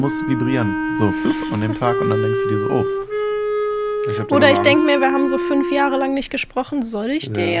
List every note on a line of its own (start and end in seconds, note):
0.00 1.82 D#4
1.82 3.06 G4
3.06 4.29 G#4
4.29 6.15 F4